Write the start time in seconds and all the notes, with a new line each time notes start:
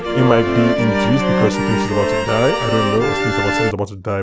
0.00 A#3 F4 D5
0.41 A3 C4
0.75 G3 D4 A#4
1.14 F#3 C5
1.50 G3 A#4 A#5
1.89 A3 C5
2.25 A#3 G4 D5
2.62 C4
2.99 D3 F5 A5
3.17 D4
3.56 A4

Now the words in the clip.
It might be induced because she thinks she's about to die. I don't know, or she thinks about something's about to die.